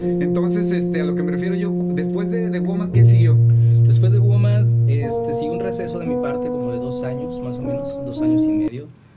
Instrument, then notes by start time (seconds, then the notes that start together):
tuba
0.00 F3
2.93 A#2
5.01 A#3
6.04 B3
7.63 C#4
8.16 D#4